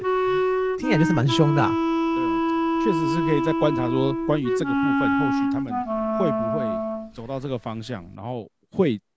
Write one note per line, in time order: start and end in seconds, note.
0.00 0.79 F#4
0.79 1.21 D#4
1.26 4.40 E4
4.41 4.60 F#4
4.60 5.65 C#4
5.65 5.85 B3
5.85 7.10 A3